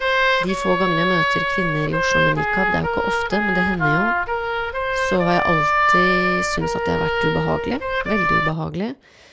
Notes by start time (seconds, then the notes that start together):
0.00 C5
0.47 C#5
1.91 C5
2.35 G#4
2.83 A#4
3.29 G#4
3.79 F4
4.26 A#4
4.73 C5
5.19 D5
6.60 A#4
7.80 C5
8.04 D5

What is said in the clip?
de få gangene jeg møter kvinner i Oslo med nikab, det er jo ikke ofte, men det hender jo, så har jeg alltid syntes at det har vært ubehagelig. Veldig ubehagelig.